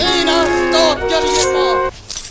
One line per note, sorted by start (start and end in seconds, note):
0.00 0.49 C#4
0.00 0.95 F4
0.00 0.97 G#4
0.00 0.95 C#5
0.51 0.96 C4
0.95 1.89 A#3
0.95 1.89 F#4
0.95 1.41 A#4
0.95 1.89 F#5
1.41 1.89 C5